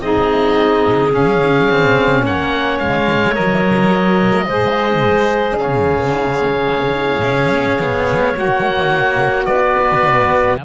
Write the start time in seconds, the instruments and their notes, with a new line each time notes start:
0.00 cello C4, saxophone D#4, clarinet G#4, oboe D#5
1.09 saxophone C#4, cello C#4, oboe F5
1.70 cello C4
2.22 cello A#3, clarinet C#5, oboe F#5
2.78 cello G#3, oboe F5
3.33 cello F#3, saxophone A#4, oboe D#5
4.45 cello G#3, saxophone G#4, clarinet C5
5.55 cello C#3, clarinet C#5, oboe F5
7.24 cello C#4
7.78 cello B3
8.35 cello A#3, saxophone F#4, oboe F#5
9.45 cello B3, clarinet B4, oboe D5